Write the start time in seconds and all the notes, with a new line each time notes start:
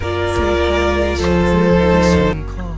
0.00 A#3 F4 A#4 D5
1.17 F3 A4 C5
1.77 D#4